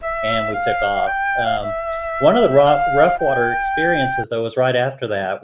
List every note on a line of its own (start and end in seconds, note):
0.01 0.53 E5
0.53 1.06 F5
1.06 1.45 G5
1.45 1.58 F5
1.61 2.64 E5
2.64 3.17 F5
3.18 4.24 G5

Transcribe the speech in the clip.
and we took off. Um, one of the rough, rough water experiences though was right after that.